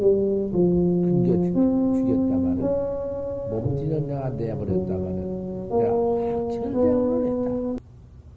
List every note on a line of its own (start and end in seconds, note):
0.00 0.52 G3
0.53 1.54 F3
1.54 2.58 C4
2.60 3.63 C#4
3.64 4.67 C#3
4.68 5.69 F#3
5.69 6.73 A#3
6.73 7.77 B3